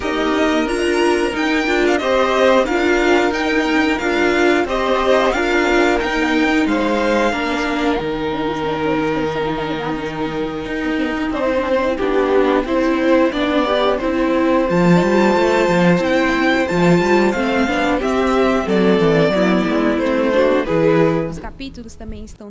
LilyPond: <<
  \new Staff \with { instrumentName = "violin" } { \time 4/4 \tempo 4 = 90 dis''4 ais''4 g''8. f''16 dis''4 | f''4 g''4 f''4 dis''4 | f''4 g''4 f''2 | g''1~ |
g''1~ | g''2 a''2 | g''4 a''4 f''4 e''4 | d''2 c''4 b'4 | }
  \new Staff \with { instrumentName = "violin" } { \time 4/4 ais'2. c''4 | ais'2. c''4 | ais'2 c''4 ais'4~ | ais'1~ |
ais'4 c''4 g'4 c''4 | d''4 c''2.~ | c''2. g'4 | a'4 e'4. fis'8 gis'4 | }
  \new Staff \with { instrumentName = "viola" } { \time 4/4 g'4 f'4 dis'8 f'8 g'4 | f'4 dis'4 f'4 g'4 | f'4 dis'2 d'4 | dis'1~ |
dis'2 d'4 e'4 | d'8 g'8 e'4 f'2 | e'4 f'4 c'8 d'8 c'4~ | c'4 b4 c'8 d'8 e'4 | }
  \new Staff \with { instrumentName = "cello" } { \time 4/4 dis'4 d'4 dis'8 d'8 c'4 | d'4 dis'4 d'4 c'4 | d'4 dis'4 gis4 ais4 | dis1 |
dis'4 c'4 b4 c'4 | b4 c'4 f8 g8 a8 f8 | c'4 f8 g8 a8 b8 c'4 | fis8 e8 fis8 gis8 a4 e4 | }
>>